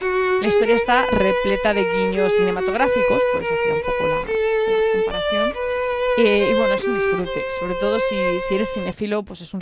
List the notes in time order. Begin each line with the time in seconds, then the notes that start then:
0.01 F#4
0.43 G#4
0.64 A#4
0.84 B4
1.71 A#4
2.14 G#4
2.58 F#4
2.76 B4
3.39 A#4
3.82 B4
4.26 A4
5.10 D5
5.53 B4
6.38 C5
6.81 G4
7.24 C5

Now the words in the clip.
La historia está repleta de guiños cinematográficos, por eso hacía un poco la, comparación. Eh, y bueno, es un disfrute, sobre todo si, si eres cinefilo, pues es un